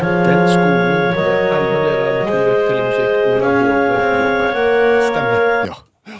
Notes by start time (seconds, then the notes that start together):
0.00 F3 G#4 C#5 F5
1.14 F#3 A#4 D#5
2.25 G#3 G#4 C5
3.38 C#4 F5
3.45 C#5
3.98 C4
4.53 A#3 A#4 F#5
5.12 F5